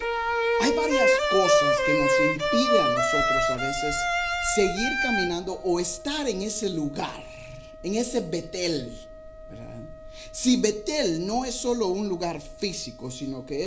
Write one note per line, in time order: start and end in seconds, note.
0.00 0.89 A#4
0.89 1.18 C5
1.18 1.77 D5
1.77 2.36 C5
2.39 2.96 D5
2.96 3.56 E5
3.58 4.76 F5
4.76 5.35 G5
5.35 13.65 D#5